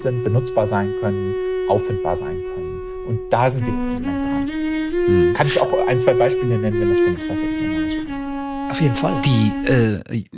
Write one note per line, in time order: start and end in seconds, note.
0.00 3.57 F#4
3.60 4.03 B3
4.03 4.48 C#4
4.48 4.91 D#4
4.91 5.36 F4
5.40 6.71 F#4
6.71 7.16 F4
7.16 8.06 D#4
8.06 9.85 C#4